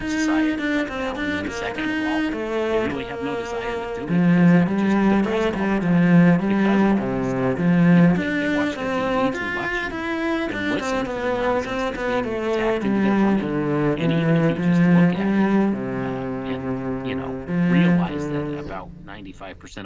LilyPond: \new Staff \with { instrumentName = "cello" } { \time 4/4 \tempo 4 = 103 dis'4 d'8 c'8 d'8 ais8 dis'4 | a4 ais2 f4 | g4 a8 g8 f4 g4 | c4 f4 d'4 c'4 |
f'4 e'4 d'8 c'8 b4 | c'8 b8 a4 g4 d4 | e4 f4 g4 c4~ | c2 f4 d4 | }